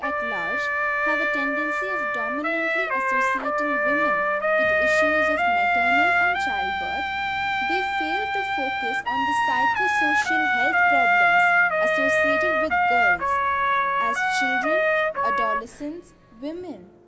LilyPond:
\new Staff \with { instrumentName = "trumpet" } { \time 4/4 \tempo 4 = 123 d''1~ | d''4 e''4 c''4 d''4~ | d''4 dis''2 f''4~ | f''4 g''2.~ |
g''2~ g''8 ais''4. | gis''4 fis''4 f''2 | dis''2 f''4 cis''4~ | cis''4 fis''4 dis''4 cis''4 | }